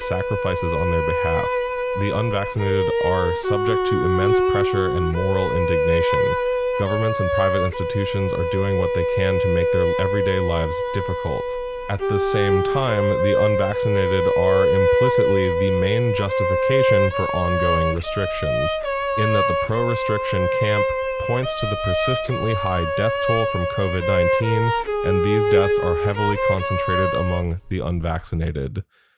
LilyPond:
\new Staff \with { instrumentName = "violin" } { \time 4/4 \tempo 4 = 70 b'2. ais'4 | fis'2 b'2 | cis''4 b'2.~ | b'2 g'4 c''4 |
b'2. c''4 | cis''4 dis''4 cis''4 c''4~ | c''4 dis''4 cis''2 | c''8 ais'8 gis'4. ais'16 c''16 cis''4 | }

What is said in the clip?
sacrifices on their behalf. The unvaccinated are subject to immense pressure and moral indignation. Governments and private institutions are doing what they can to make their everyday lives difficult. At the same time, the unvaccinated are implicitly the main justification for ongoing restrictions, in that the pro restriction camp points to the persistently high death toll from COVID 19, and these deaths are heavily concentrated among the unvaccinated.